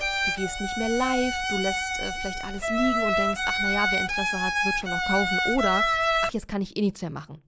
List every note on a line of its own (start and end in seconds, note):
0.00 0.37 G5
0.37 2.59 F#5
2.61 3.35 E5
3.35 4.08 F#5
4.08 4.82 G#5
4.85 5.58 F#5
5.58 6.29 E5